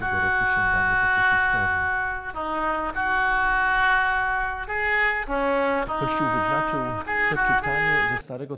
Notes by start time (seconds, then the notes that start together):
0.00 F#4
2.33 D#4
2.94 F#4
4.67 G#4
5.27 C#4
5.86 D#4
7.06 G#4
7.35 F#4
7.61 G#4